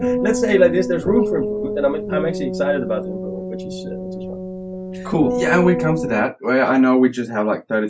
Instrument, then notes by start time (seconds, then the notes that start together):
tuba
0.00 B3
1.05 G#3
2.08 F#3
5.20 B3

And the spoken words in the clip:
let's say like this. There's room for improvement, and I'm I'm actually excited about the improvement, which is uh, which is fun. Cool. Yeah, and when it comes to that, well, I know we just have like 30